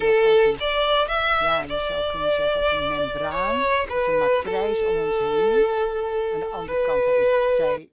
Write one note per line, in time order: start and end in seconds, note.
0.00 0.55 A4
0.60 1.07 D5
1.07 1.63 E5
1.69 3.31 D5
3.31 3.86 C#5
3.89 4.44 B4
4.45 6.67 A4
6.67 7.78 B4